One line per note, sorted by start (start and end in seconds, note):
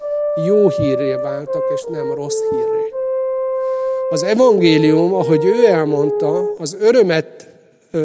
0.00 1.46 D5
1.46 1.82 C5
1.83 2.19 A#4
2.20 2.92 A4
2.92 4.38 C5
4.39 5.10 A4
5.10 5.83 A#4
5.83 6.56 G#4